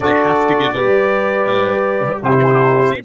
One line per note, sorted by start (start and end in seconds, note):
0.00 0.74 D4
0.00 0.76 F#4
0.00 0.73 A4
0.00 2.19 D5
0.73 2.23 G3
0.73 2.23 G4
0.73 2.21 B4
2.23 2.96 C3
2.23 2.96 E4
2.23 2.96 G4
2.23 2.96 C5